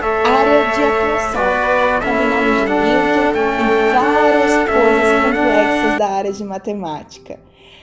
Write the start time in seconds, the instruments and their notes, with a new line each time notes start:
0.00 cello A3, trombone A4, viola C#5, trumpet E5
1.32 cello B3, trombone F#4, viola B4, trumpet D5
2.00 cello C#4, trombone E4, viola A4, trumpet E5
2.66 cello D4, trombone D4, trumpet F#5
3.34 cello A3, trombone C#4, trumpet G5
3.99 cello D4, trombone D4, trumpet F#5
4.67 trombone A3, cello C#4, trumpet E5
5.32 trombone D4, cello D4, trumpet F#5